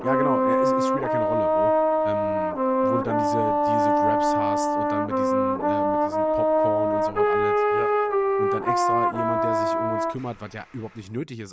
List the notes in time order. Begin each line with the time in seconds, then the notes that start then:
0.00 C4
1.03 D#4
2.55 C4
3.06 D4
5.08 C4
5.61 D4
6.10 D#4
7.15 G#4
8.10 G4
8.65 F4
9.14 E4